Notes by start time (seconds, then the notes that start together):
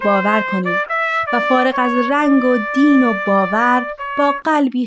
0.00 C5
0.64 D5
0.88 E5
1.26 D5
1.71 C#5
2.17 D5
3.98 C#5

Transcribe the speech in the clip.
باور کنیم و فارغ از رنگ و دین و باور با قلبی